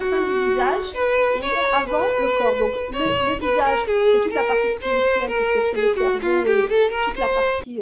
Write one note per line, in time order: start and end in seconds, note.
0.00 0.93 F#4
0.94 1.41 B4
1.42 1.86 C#5
1.86 2.91 B4
2.92 3.39 C#5
3.41 3.64 B4
3.64 3.87 A#4
3.87 4.30 G#4
4.30 4.77 A#4
4.81 5.27 C5
5.27 5.74 A#4
5.75 5.96 G#4
5.96 6.19 F#4
6.22 6.45 F4
6.46 6.69 G4
6.69 6.90 A4
6.90 7.14 A#4
7.15 7.62 C5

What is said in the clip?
fin du visage et avant le corps. Donc le, visage, c'est toute la partie spirituelle puisque c'est le cerveau et toute la partie